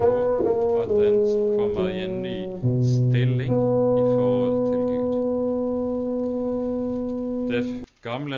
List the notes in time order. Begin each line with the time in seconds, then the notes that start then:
0.00 B3
0.44 A#3
0.87 G#3
1.75 F#3
2.62 B2
3.48 B3